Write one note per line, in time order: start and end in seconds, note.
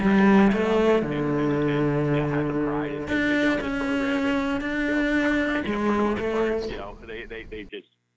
0.00 0.51 G3
0.52 1.02 A3
1.02 3.07 D3
3.07 3.59 D4
3.61 4.60 C#4
4.60 5.63 D4
5.65 6.16 G#3
6.17 6.68 A3